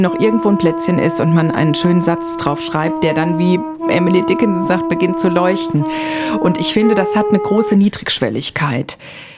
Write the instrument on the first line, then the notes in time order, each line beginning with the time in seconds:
saxophone
0.00 E4
2.78 D#4
3.76 E4
5.75 D#4
6.76 G#4